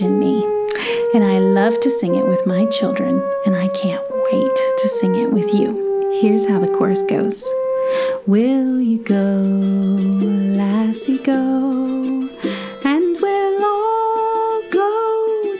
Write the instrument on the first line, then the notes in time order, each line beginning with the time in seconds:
horn
0.00 G#4
0.85 A#4
2.06 C5
2.47 C#5
4.10 C5
4.92 A#4
5.32 G#4
5.72 G4
7.41 C5
8.21 A#4